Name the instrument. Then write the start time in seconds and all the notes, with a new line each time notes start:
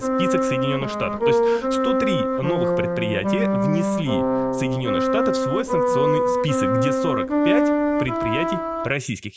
bassoon
0.00 C4
0.80 G#3
1.19 A#3
1.60 C4
2.41 F3
3.22 G3
4.04 C3
4.83 C4
5.67 B3
6.46 C4
7.28 D4
8.06 E4